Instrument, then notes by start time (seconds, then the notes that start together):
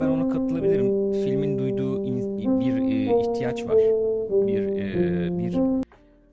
tuba
0.00 C4
0.60 G3
2.44 C4
3.06 A#3
3.68 A3
4.29 G3
4.93 F3
5.53 C4